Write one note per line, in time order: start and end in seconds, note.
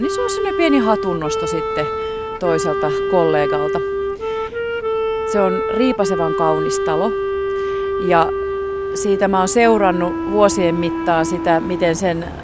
0.01 1.20 G4
1.20 2.40 A4
2.42 4.18 G4
4.18 4.48 A4
4.51 4.81 A#4
4.81 5.98 A4
5.98 9.58 G4
9.60 11.99 E4